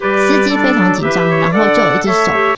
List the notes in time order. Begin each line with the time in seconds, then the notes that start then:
0.00 G3 G4 B4 D5
0.50 D4 A4
0.78 F#3
0.98 E3 G4 B4 E5
1.29 C#5
1.51 D3 A4 D5 F#5
2.04 A3 C#5 E5
2.32 G4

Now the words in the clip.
司机非常紧张，然后就有一只手